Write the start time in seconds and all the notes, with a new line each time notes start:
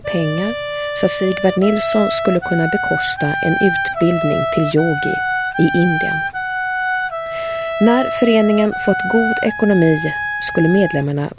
0.04 D5
1.60 E5
2.40 F#5
3.16 G5
3.94 E5
4.75 F#5
5.52 G5
6.32 F#5
7.10 E5
8.69 F#5
9.46 G#5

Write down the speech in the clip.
pengar så att Sigvard Nilsson skulle kunna bekosta en utbildning till yogi i Indien. När föreningen fått god ekonomi skulle medlemmarna